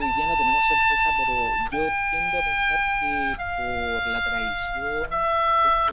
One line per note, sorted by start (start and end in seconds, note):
0.00 1.69 A5
1.71 3.38 G5
3.38 5.07 F5
5.10 5.91 E5